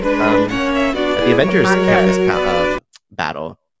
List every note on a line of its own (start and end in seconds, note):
0.00 0.47 G#3
0.00 0.49 D4
0.00 0.48 B4
0.48 0.93 A#3
0.48 0.96 C#4
0.48 0.93 C#5
0.48 0.71 F#5
0.74 0.94 E5
0.93 1.39 B3
0.93 1.18 D4
0.93 1.17 F#4
0.93 1.39 D5
1.18 1.41 E4
1.18 1.43 G#4
1.39 2.34 F#3
1.39 2.78 F#4
1.39 2.34 A#4
1.39 2.30 C#5
2.30 2.57 B3
2.30 2.78 B4
2.30 2.77 D5
2.57 2.78 D4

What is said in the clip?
um at the Avengers Wakanda campus pa- um battle.